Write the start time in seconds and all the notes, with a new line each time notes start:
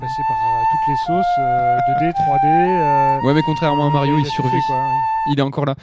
0.00 A5
1.04 F5
2.12 G5
2.65 A5
3.18 A#5
4.27 A5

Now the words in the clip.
passé par euh, toutes les sauces, euh, 2D, 3D. euh, Ouais, mais contrairement à Mario, il, survit. fait, quoi, oui. Il est encore là.